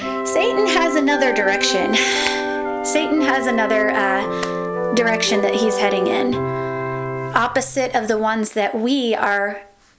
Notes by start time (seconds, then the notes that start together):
0.00 C4 G4 E5
1.04 B3 D4 G5
1.57 C4
2.12 D4
2.64 F5
3.16 C4 E5
4.18 F3 A4 D5
4.71 B3
5.01 A3
5.23 G3 B3 G4
6.31 C3 E4 C5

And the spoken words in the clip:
Satan has another direction. Satan has another uh, direction that he's heading in, opposite of the ones that we are